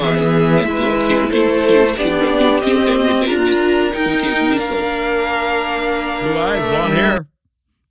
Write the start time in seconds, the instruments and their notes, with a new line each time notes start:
0.00 cello E3, viola B3, violin G#4 E5
0.64 cello G#3, viola E4, violin B4
1.30 cello A3, violin A4 C5
1.96 cello B3, viola D4, violin G4 D5
2.60 viola C4, cello C4, violin D#5
3.25 cello D4, viola F4, violin A#4 A#5
3.91 viola D#4, cello D#4, violin G5
4.55 cello A#3, viola D4, violin F5
6.53 cello A3, violin E5
6.84 cello G3